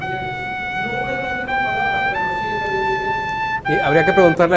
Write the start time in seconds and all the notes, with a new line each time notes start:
0.00 F#5
1.47 G5
2.14 A5
3.64 G5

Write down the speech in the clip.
infiernos. No es la misma palabra, pero sí es la misma idea. Y habría que preguntarle